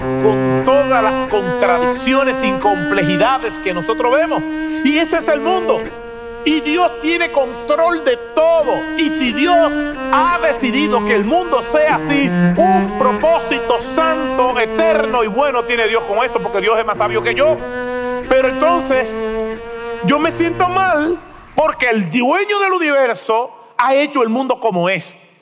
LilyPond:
\new Staff \with { instrumentName = "cello" } { \time 4/4 \tempo 4 = 92 c4 c'4 b4 c'4 | d'4 dis'2. | a4 ais2.~ | ais4~ ais16 dis'4 d'4 c'8 ais16~ |
ais16 gis4 ais4 dis8 f8 g8 gis16~ | gis16 ais4 c'4 a4 ais8.~ | ais2 ais,4 b4 | c'4 a4 ais4 ais,4 | }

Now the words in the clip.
con todas las contradicciones y complejidades que nosotros vemos. Y ese es el mundo. Y Dios tiene control de todo. Y si Dios ha decidido que el mundo sea así, un propósito santo, eterno y bueno tiene Dios con esto, porque Dios es más sabio que yo. Pero entonces, yo me siento mal porque el dueño del universo ha hecho el mundo como es.